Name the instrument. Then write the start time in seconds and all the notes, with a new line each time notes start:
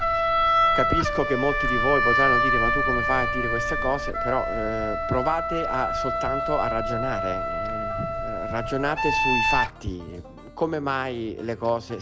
oboe
0.00 E5
1.03 D5
4.13 E5
8.95 A5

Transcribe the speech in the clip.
Capisco che molti di voi potranno dire ma tu come fai a dire queste cose, però eh, provate a, soltanto a ragionare, eh, ragionate sui fatti, come mai le cose